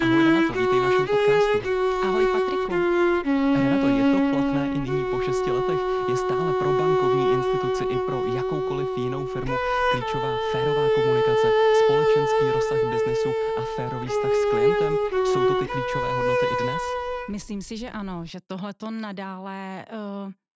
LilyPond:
\new Staff \with { instrumentName = "violin" } { \time 4/4 \tempo 4 = 111 e'4 fis'4 gis'4 fis'4~ | fis'4 f'4 cis'2~ | cis'4 fis'2.~ | fis'1~ |
fis'4. b'4 a'4.~ | a'1~ | a'2 gis'2 | fis'4 b'2. | }